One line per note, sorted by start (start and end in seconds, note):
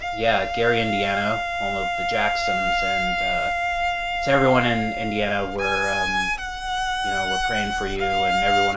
0.00 5.58 F5
5.58 6.37 G#5
6.37 7.97 F#5
7.99 8.75 F5